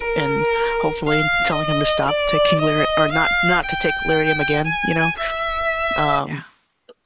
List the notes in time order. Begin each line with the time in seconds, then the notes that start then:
0.00 A#4
1.06 F5
1.52 D#5
2.08 D5
2.58 D#5
3.10 F5
3.62 G5
4.64 G#5
5.17 E5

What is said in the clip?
and hopefully telling him to stop taking lyrium or not not to take lyrium again you know um yeah.